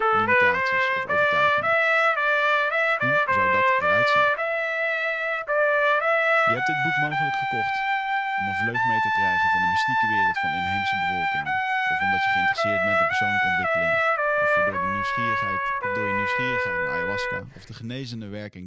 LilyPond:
\new Staff \with { instrumentName = "trumpet" } { \time 4/4 \tempo 4 = 110 a'8 b'8 c''4 d''4 e''4 | d''4 e''8 d''8 c''4 d''4 | e''2 d''4 e''4 | fis''4 g''2. |
a''2. g''4~ | g''4 fis''4 g''4 e''4 | fis''4 e''4 d''4 cis''4~ | cis''4 b'2. | }